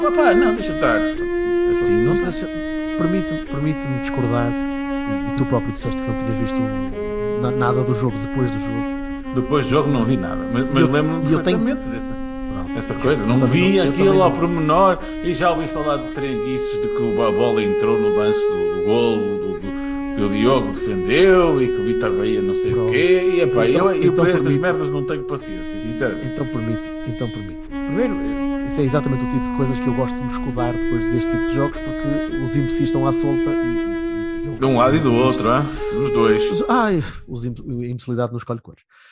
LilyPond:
\new Staff \with { instrumentName = "viola" } { \time 4/4 \tempo 4 = 52 f'8 dis'8 f'4 dis'4 cis'4~ | cis'4 c'4 gis4 cis'4 | c'2. cis'4~ | cis'4 dis'4 gis'2~ |
gis'4 cis'4 fis'2~ | fis'2 dis'2 | cis'4 b4. e'4 dis'8 | e'2 dis'4 gis'4 | }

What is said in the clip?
Opá, não, deixa estar. Assim não deixa- permite-me permite-me discordar, e, e tu próprio disseste que não tinhas visto na- nada do jogo depois do jogo. Depois do jogo não vi nada, mas, mas Eu- lembro-me e eu tenho- perfeitamente dessa, Pronto. dessa Eu- coisa. eu Não também vi eu aquilo ao não- pormenor e já ouvi falar de trenguices de que a bola entrou no lance do, do golo, do, do- que o Diogo defendeu e que o Vitor Bahia não sei Pronto. o quê. E, epá, Então- eu, eu então para essas merdas não tenho paciência, sinceramente. Então permite, então permite. Primeiro, eh, isso é exatamente o tipo de coisas que eu gosto de me escudar depois deste tipo de jogos, porque os imbecis estão à solta e, e- e eu, De um lado e do outro, ah? dos dois. Ai, os imbe- a imbecilidade não escolhe cores.